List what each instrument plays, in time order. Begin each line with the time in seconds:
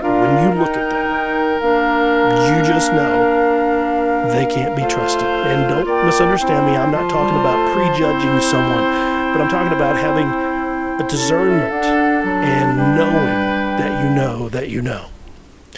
0.00 bassoon D4, clarinet F4, oboe A#4, flute F5
0.53 bassoon D#4, clarinet D#4, flute G5
1.08 bassoon D#3
1.59 bassoon A#3, clarinet D4, flute F5
4.78 bassoon A3, clarinet F4, oboe C5
5.85 bassoon A#3, oboe D5, flute G5
6.38 bassoon C4, clarinet E4, oboe C5
6.92 bassoon F3, clarinet F4, flute A5
7.18 bassoon G3
7.47 bassoon A3
7.73 bassoon F3
7.98 bassoon C4, clarinet E4, flute G5
11.15 bassoon C#4, oboe A4, flute A5
11.47 flute E5
11.69 bassoon D4, clarinet D4, flute F#5
12.23 bassoon F#3, flute A5
12.74 bassoon G3, oboe B4, flute G5